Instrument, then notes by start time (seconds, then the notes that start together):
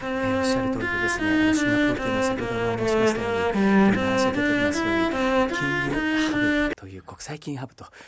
cello
0.01 C4
0.80 F4
1.18 D#4
1.56 D4
1.97 C4
2.39 A#3
2.78 A3
3.15 A#3
3.53 G3
3.95 C4
4.34 D4
4.73 E4
5.12 C4
5.49 F4
5.93 D#4
6.31 D4